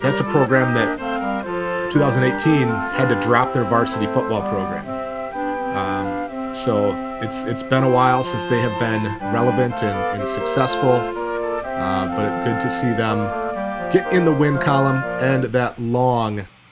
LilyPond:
<<
  \new Staff \with { instrumentName = "flute" } { \time 4/4 \tempo 4 = 124 d''4 dis''4 f''4 c''4 | ais'4 a'4 g'2 | c''4 d''4 e''4 g''4~ | g''8 f''8 e''2. |
g''4 a''2 g''4 | f''4 e''4 f''4 d''4 | e''4 f''2 d''4~ | d''4 c''2 d''4 | }
  \new Staff \with { instrumentName = "oboe" } { \time 4/4 ais'8 a'8 g'4 c''8 ais'8 a'4 | g'4. f'4. e'4~ | e'4 g'2.~ | g'1 |
c''2. b'4 | c''8 d''8 c''2 ais'8 a'8 | g'4 a'2 f'4 | g'2 f'2 | }
  \new Staff \with { instrumentName = "clarinet" } { \time 4/4 g'8 f'8 dis'8 d'8 c'4 f'4~ | f'8 e'16 d'16 c'4 d'4 c'4~ | c'4 b4 c'4 d'8 c'8 | d'4 c'2. |
e'4 f'4 e'4 d'4 | a'4 g'4 f'2 | c'2. ais4~ | ais2 a4 f4 | }
  \new Staff \with { instrumentName = "bassoon" } { \time 4/4 g4 c'8 ais8 a8 g8 f4 | g4 a4 b4 c'4 | a4 g4 c'4 b4~ | b4 c'2.~ |
c'4 f2 g4 | a8 b8 c'8 ais8 a4 ais4 | c'4 f2 ais8 a8 | g8 f8 dis4 f4 ais,4 | }
>>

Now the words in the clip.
That's a program that 2018 had to drop their varsity football program. Um, so it's it's been a while since they have been relevant and, and successful, uh, but good to see them get in the win column and that long